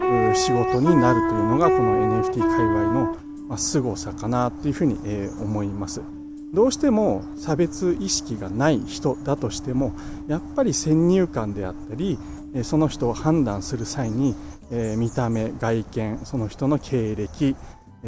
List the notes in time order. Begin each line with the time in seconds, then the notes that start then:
0.00 F#4
0.82 E4
1.60 F#4
2.36 E4
3.15 D4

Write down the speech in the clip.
仕事になるというのがこの NFT 界隈の 凄さかなっていうふうにえ思います。どうしても差別意識がない人だとしてもやっぱり先入観であったりその人を判断する際に見た目外見その人の経歴